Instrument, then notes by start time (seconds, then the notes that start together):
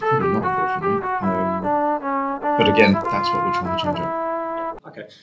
trombone
0.01 A4
0.21 G4
0.43 F#4
0.81 G4
1.02 F#4
1.23 E4
1.63 D4
2.00 C#4
2.42 D4
2.92 E4
3.04 F4
3.64 E4
3.84 D4
3.93 E4